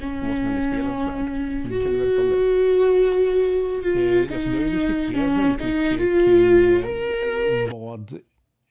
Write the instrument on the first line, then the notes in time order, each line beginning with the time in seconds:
viola
0.00 C#4
1.70 F#4
3.83 F4
4.29 D#4
5.14 C#4
5.59 D#4
5.98 F4
6.83 A#4